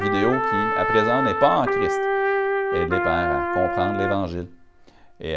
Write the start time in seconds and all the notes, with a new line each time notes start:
0.00 G4
0.31 A4
1.65 G4
2.90 F4